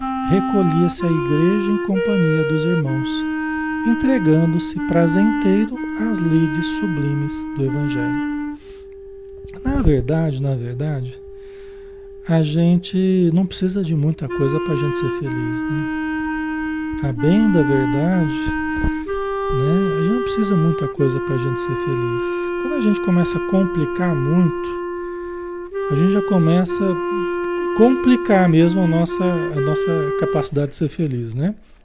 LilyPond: \new Staff \with { instrumentName = "clarinet" } { \time 4/4 \tempo 4 = 63 c'4 f'4 ais'4 dis'4~ | dis'4 d'4 dis'2 | d'4 g'2.~ | g'2. f'4 |
dis'2 d'4 dis'4 | g'2 f'2~ | f'2. g'4 | f'2 dis'8 f'8 g'4 | }